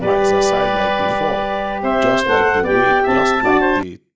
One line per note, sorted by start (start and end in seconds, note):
0.00 1.82 G3
0.00 2.23 G4
0.00 1.81 B4
0.00 1.82 D5
1.82 2.22 C4
1.82 2.63 C5
1.82 2.23 E5
2.25 2.42 B3
2.25 2.64 A4
2.25 2.66 F#5
2.42 2.62 A3
2.62 3.02 B3
2.62 3.39 G4
2.62 3.03 D5
2.62 3.06 G5
3.03 3.43 C4
3.03 3.43 E5
3.03 3.83 A5
3.39 3.83 D4
3.39 3.80 F#4
3.39 3.61 D5
3.61 3.81 C5